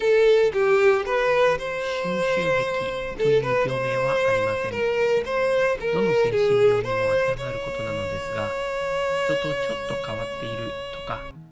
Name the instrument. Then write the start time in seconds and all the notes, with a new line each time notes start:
violin
0.00 A4
0.53 G4
1.05 B4
1.58 C5
3.18 A4
3.43 B4
3.68 C5
4.71 A#4
5.25 C5
5.80 A#4
6.32 G#4
6.83 C5
7.37 C#5